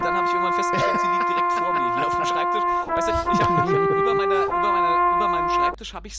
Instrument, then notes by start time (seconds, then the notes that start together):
trombone
0.00 F4
2.88 E4
3.26 F4
3.66 G4
4.50 F4